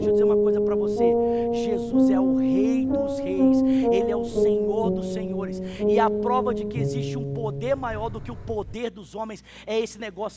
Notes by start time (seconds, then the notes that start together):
0.00 G#3
0.96 A#3
1.92 C4
2.89 C#4
3.37 C4
3.82 A#3
4.34 G#3
4.82 F#3
5.78 G#3
6.75 C#3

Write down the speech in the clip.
Deixa eu dizer uma coisa para você: Jesus é o Rei dos Reis, Ele é o Senhor dos Senhores, e a prova de que existe um poder maior do que o poder dos homens é esse negócio